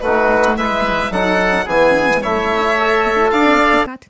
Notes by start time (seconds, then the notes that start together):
0.00 A3 D#4 F#4 B4
0.57 G#3 E4 B4 E5
1.10 F#3 D#4 A4 F#5
1.65 E3 B3 G#4 G#5
2.21 A3 E4 C#5 E5
2.80 A4
3.30 D4 D5 F5